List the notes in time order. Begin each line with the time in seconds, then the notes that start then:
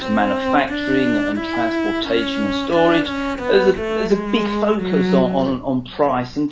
0.00 C4
0.68 D4
1.35 E4
2.04 C#4
2.73 D4
3.05 C#4
3.38 B3
3.76 A3
4.10 G#3
4.78 F#3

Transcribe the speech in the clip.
to manufacturing and transportation and storage, there's a, there's a big focus on, on, on price and